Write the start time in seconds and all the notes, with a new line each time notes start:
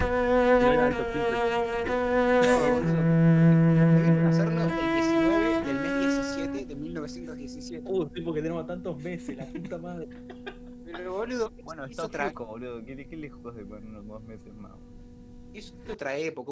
0.00 B3
0.92 A#3
1.87 B3
2.82 E3
4.69 E4
5.63 C#4
6.57 B3